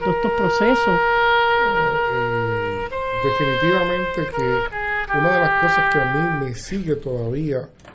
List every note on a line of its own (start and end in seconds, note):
0.00 2.89 A#4
2.90 4.32 C5
4.32 4.68 A#4
4.71 5.07 G#4
5.08 6.52 G4